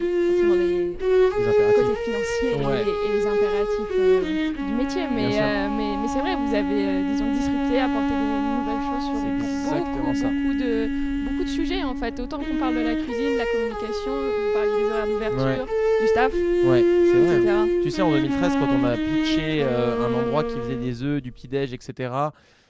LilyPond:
\new Staff \with { instrumentName = "viola" } { \time 4/4 \tempo 4 = 92 f'4. fis'8 gis'4 ais'4 | gis'2 fis'8 dis'8 cis'4~ | cis'1~ | cis'1~ |
cis'2. dis'4 | ais'4 gis'2. | a'4 f'2~ f'8 dis'8 | cis'4 dis'4 ais2 | }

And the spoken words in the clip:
forcément les, des impératifs. côté financier et, les, impératifs euh, du métier. Mais, euh, mais, mais c'est vrai, vous avez, euh, disons, disrupté, apporté des nouvelles choses sur beaucoup, beaucoup, de, beaucoup de sujets, en fait. Autant qu'on parle de la cuisine, de la communication, vous parliez des horaires d'ouverture, du staff. Ouais, c'est vrai. Tu sais, en 2013, quand on a pitché un endroit qui faisait des œufs, du petit-déj, etc.,